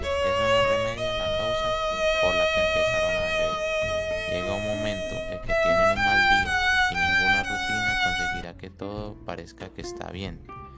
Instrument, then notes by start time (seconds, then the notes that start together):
violin
0.03 C#5
0.97 D#5
5.48 E5
5.96 G5
6.45 F#5
6.94 G5
7.43 F#5